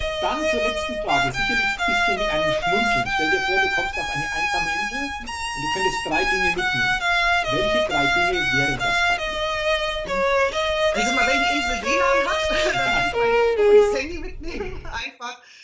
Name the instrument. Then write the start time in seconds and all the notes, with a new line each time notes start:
violin
0.00 D#5
1.07 F5
1.33 G5
1.78 F5
2.17 D#5
2.61 F5
3.05 G5
3.92 G#5
5.26 A#5
6.11 G#5
6.57 F#5
7.00 F5
7.44 D#5
7.90 F5
8.33 F#5
8.79 F5
9.18 D#5
10.07 C#5
10.52 D#5
10.94 F5
11.83 C#5
12.27 D#5
12.72 F5
13.13 A#4
13.56 G#4